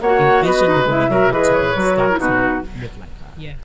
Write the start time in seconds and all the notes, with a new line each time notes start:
0.00 A#3 F#4 C#5 F#5
0.42 B3 B4 D#5
0.67 D#4
0.84 G#3 E4 E5
1.09 F#3 F#4 A#4
1.29 E3 G#4 B4 D#5
1.53 C#5
1.75 F#3 F#4
1.97 A#4
2.10 E4
2.18 B2 D#4 F#4 B4